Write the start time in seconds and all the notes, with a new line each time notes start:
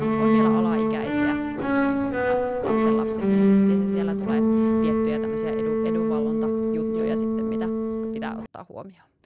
0.00 A3
1.05 D4
1.61 C#4
2.11 B3
2.67 A3
3.20 G3
4.25 A3